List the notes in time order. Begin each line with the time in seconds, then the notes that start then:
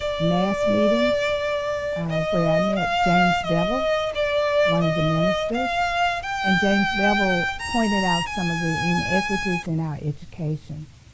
0.00 D5
2.09 D#5
2.76 F5
3.43 D#5
4.14 D5
4.81 D#5
5.54 F5
6.22 G5
7.59 A#5
8.26 G#5